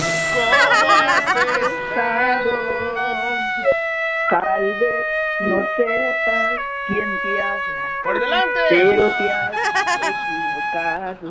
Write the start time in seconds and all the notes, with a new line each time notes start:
0.01 E5
0.71 D#5
1.12 E5
1.26 F#5
1.49 B4
2.95 F#5
3.64 E5
4.42 D#5
5.86 E5
6.57 C#5
8.04 B4
8.76 F#5
9.52 G#5